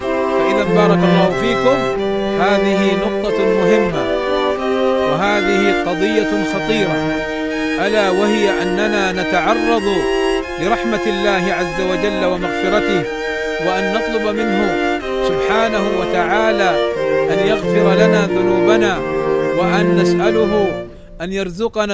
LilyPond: <<
  \new Staff \with { instrumentName = "violin" } { \time 4/4 \tempo 4 = 92 c''4. d''8 e''4 d''4~ | d''4 c''4 d''4 dis''4 | f''4 g''2~ g''8 gis''8 | ais''4. gis''8 g''8 gis''8 ais''4 |
gis''2. f''4 | g''2 f''4 dis''4~ | dis''4 d''4 c''8 d''16 dis''16 c''4 | ais'4 c''2 d''4 | }
  \new Staff \with { instrumentName = "viola" } { \time 4/4 g'4 a'8 b'8 c''4 b'4~ | b'4 a'4 g'2 | ais'1~ | ais'2. c''4~ |
c''2. ais'4~ | ais'2. c''4~ | c''4 ais'2 a'4 | f'4 g'4 f'2 | }
  \new Staff \with { instrumentName = "horn" } { \time 4/4 e'4 f'4 g'2~ | g'4 e'8 f'8 e'8 d'8 c'4 | f'4 dis'2. | f'2 dis'8 f'8 g'4 |
f'2 dis'4 f'4 | dis'2 f'4 g'4 | f'2 g'4 f'8 dis'8 | d'4 ais4 a4 f4 | }
  \new Staff \with { instrumentName = "cello" } { \time 4/4 c'4 f4 c4 g4~ | g4 a4 b4 c'4 | d'4 dis'4 dis4 dis'4 | d'2 dis'4 e'4 |
f'2 c'4 d'4 | dis'2 d'4 c'8 ais8 | a4 ais4 dis4 f4 | ais,4 dis4 f4 ais,4 | }
>>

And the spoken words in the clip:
فإذا بارك الله فيكم. هذه نقطة مهمة. وهذه قضية خطيرة. ألا وهي أننا نتعرض لرحمة الله عز وجل ومغفرته وأن نطلب منه سبحانه وتعالى أن يغفر لنا ذنوبنا وأن نسأله أن يرزقنا